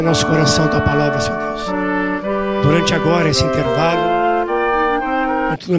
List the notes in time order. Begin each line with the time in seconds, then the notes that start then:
0.00 D3 A3 F#4 D5
1.65 F#3 D4 A4
2.22 G3 G4 B4
3.32 C4 C5 E5
3.63 A#3
3.77 B3
3.89 A3 F4 F5
4.46 A#3 D5 G5
4.72 D#4
4.88 D4
4.99 C4 D#4 C5
5.27 A#4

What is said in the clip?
no nosso coração a tua palavra, Senhor Deus. Durante agora, esse intervalo, continua